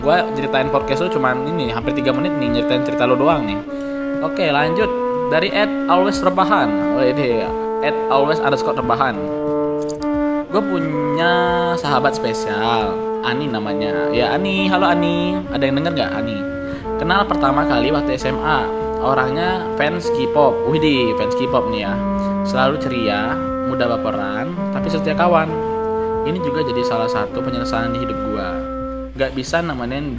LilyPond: \new Staff \with { instrumentName = "bassoon" } { \time 4/4 \tempo 4 = 66 a2 d'2 | cis'4 b4 cis'4 d'4 | a2 d4 d'8 cis'8 | b4 a2 d4 |
d'4 cis'4. a8 d'4 | a2 ais4 b4 | g4 c'2 g4 | a4 b4 c'2 | }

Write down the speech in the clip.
gue ceritain podcast lu cuman ini hampir 3 menit nih nyeritain cerita lu doang nih. Oke lanjut dari Ed always rebahan, oh ini Ed always underscore rebahan. Gue punya sahabat spesial, Ani namanya. Ya Ani, halo Ani, ada yang denger nggak Ani? Kenal pertama kali waktu SMA, orangnya fans K-pop, widih fans K-pop nih ya Selalu ceria, mudah baperan, tapi setia kawan. Ini juga jadi salah satu penyesalan di hidup gua. Gak bisa nemenin